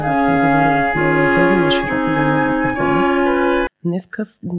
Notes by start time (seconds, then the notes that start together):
0.00 C#3 C#4 G#4 F5
0.93 C#4 F4 C#5
1.86 C4 D#4 G#5
2.74 C#4 F4 C#5
3.25 B4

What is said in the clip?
Аз съм говорила с него надълго и на широко за неговата болест. Днеска,